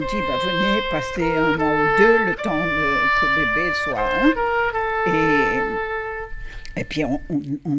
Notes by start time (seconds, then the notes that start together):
0.00 C5
1.19 A#4
1.58 A4
2.37 D5
3.96 C5
4.35 A#4
4.73 A4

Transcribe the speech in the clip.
dit, bah, venez passer un mois ou deux, le temps de- que bébé soit un. Et Et puis on,